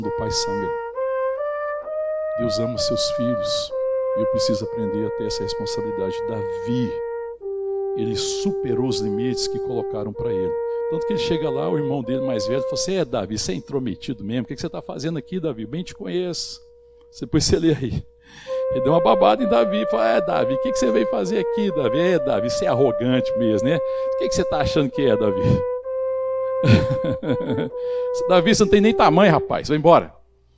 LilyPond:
\new Staff \with { instrumentName = "horn" } { \time 4/4 \tempo 4 = 65 ais'4 c''8 d''8 dis''4 d''4 | c''4 ais'2. | g'2. ais'4~ | ais'4 c''4 ais'2~ |
ais'1 | c''4 d''4 c''4 ais'8 c''8 | d''4 c''2 b'4 | c''4. b'16 a'16 b'4 g'4 | }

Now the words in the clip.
do Pai sangra. Deus ama seus filhos e eu preciso aprender a ter essa responsabilidade. Davi, ele superou os limites que colocaram para ele. Tanto que ele chega lá, o irmão dele mais velho, fala: Você é Davi, você é intrometido mesmo, o que você está fazendo aqui, Davi? Bem te conheço. Depois você lê aí. Ele deu uma babada em Davi e falou: É, Davi, o que você veio fazer aqui, Davi? É, Davi, você é arrogante mesmo, né? O que você está achando que é, Davi? Davi, você não tem nem tamanho, rapaz, vai embora.